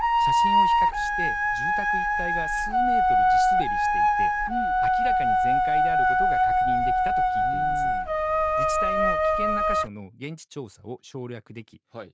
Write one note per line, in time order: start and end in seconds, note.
0.00 0.90 A#5
0.92 2.71 G#5
2.71 3.60 F#5
3.60 4.48 G#5
4.48 8.06 F#5
8.06 9.85 D#5